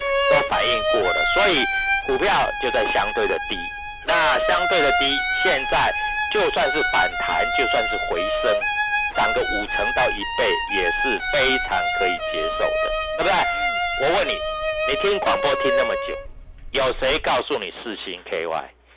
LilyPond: \new Staff \with { instrumentName = "violin" } { \time 4/4 \tempo 4 = 118 cis''4 dis''4 f''4 g''4 | gis''1 | dis''4 f''4 fis''4 gis''4~ | gis''4 fis''4 f''2 |
dis''4 gis''4 f''8 fis''8 gis''4 | ais''4 gis''4 fis''4 f''4 | dis''2 f''2 | dis''2 cis''2 | }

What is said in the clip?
都反应过了，所以股票就在相对的低。那相对的低，现在就算是反弹，就算是回升，涨个五成到一倍也是非常可以接受的，对不对？我问你，你听广播听那么久，有谁告诉你四星 KY？